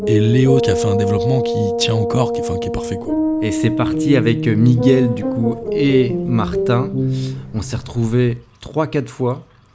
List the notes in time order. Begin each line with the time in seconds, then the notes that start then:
0.00 G#3
0.45 A#3
3.07 D#4
3.91 D#3
4.77 B3
5.21 C4
5.43 A#3
5.65 G#3
5.88 G3
6.08 F3
6.51 G3
6.92 C3